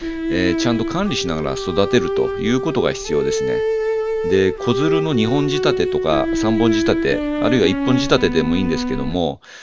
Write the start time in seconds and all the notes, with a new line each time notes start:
0.01 E4
1.04 G4
3.04 A4
4.57 G4
5.09 F#4
6.10 E4
7.10 D4
7.60 C#4
8.14 B3